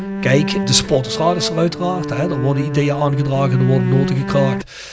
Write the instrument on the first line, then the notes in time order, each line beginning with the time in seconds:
cello
0.00 G3
0.86 A3
1.68 D3
3.33 F#3
4.18 G3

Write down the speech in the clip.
Kijk, de supportersraad is er uiteraard. Hè, er worden ideeën aangedragen, er worden noten gekraakt.